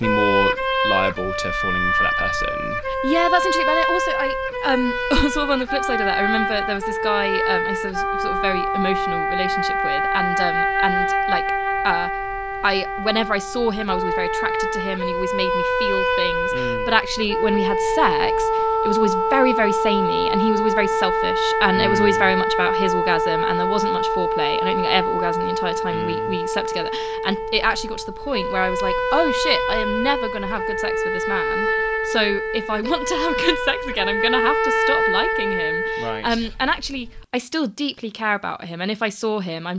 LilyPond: \new Staff \with { instrumentName = "oboe" } { \time 4/4 \tempo 4 = 53 b'8 c''8 d''4. c''4. | b'4 g'4 a'4 g'4~ | g'1~ | g'16 a'4 b'2 a'8.~ |
a'1~ | a'1~ | a'4 b'2 a'4~ | a'4 b'4 a'2 | }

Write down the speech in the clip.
me more liable to falling for that person. Yeah, that's interesting. But also, I um sort of on the flip side of that, I remember there was this guy um I of sort of very emotional relationship with, and um and like uh. I, whenever I saw him, I was always very attracted to him, and he always made me feel things. Mm. But actually, when we had sex, it was always very, very samey, and he was always very selfish, and it was always mm. very much about his orgasm, and there wasn't much foreplay. I don't think I ever orgasmed the entire time we mm. we slept together, and it actually got to the point where I was like, oh shit, I am never gonna have good sex with this man. So if I want to have good sex again, I'm gonna have to stop liking him. Right. Um, and actually, I still deeply care about him, and if I saw him, I'm